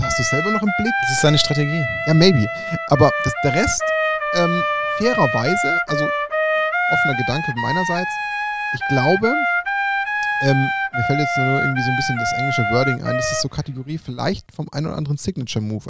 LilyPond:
\new Staff \with { instrumentName = "trumpet" } { \time 4/4 \tempo 4 = 143 e''4. f''8 g''4 e''4~ | e''2. d''4 | f''4 dis''4 d''2 | dis''4 f''4 d''4 dis''4 |
f''4 g''8 gis''8 ais''4 gis''4~ | gis''4 g''4 f''4 g''4 | gis''4 g''4 f''2 | g''4 f''2 dis''4 | }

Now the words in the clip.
Hast du es selber noch im Blick? Das ist seine Strategie. Ja, maybe. Aber das, der Rest, ähm, fairerweise, also offener Gedanke meinerseits, ich glaube, ähm, mir fällt jetzt nur irgendwie so ein bisschen das englische Wording ein, das ist so Kategorie vielleicht vom einen oder anderen Signature-Move.